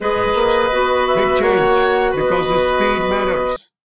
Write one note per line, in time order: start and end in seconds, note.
0.00 0.34 G#3
0.00 0.72 G#4
0.00 1.42 B4
0.00 1.07 D#5
0.34 0.70 A#3
0.72 1.41 B3
0.72 3.56 F#4
1.07 1.42 E5
1.41 2.13 A#3
1.41 2.11 C#5
1.41 2.14 F#5
2.11 3.54 B4
2.11 3.56 D#5
2.18 3.56 B3